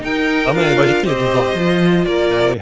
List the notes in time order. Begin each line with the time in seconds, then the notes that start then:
0.00 D#4 A#4 G5
0.53 D4 F4 F5
1.04 C4 G4 C5 D#5
1.54 F3 F4
2.05 A#3 A#4 D5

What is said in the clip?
la meg drikke litt vann. Der har vi